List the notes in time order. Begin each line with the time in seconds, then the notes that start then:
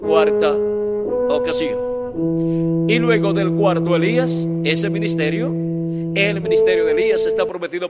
0.01 G#3
1.07 B3
2.13 E3
6.42 A3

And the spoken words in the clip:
cuarta ocasión. Y luego del cuarto Elías, ese ministerio, el ministerio de Elías está prometido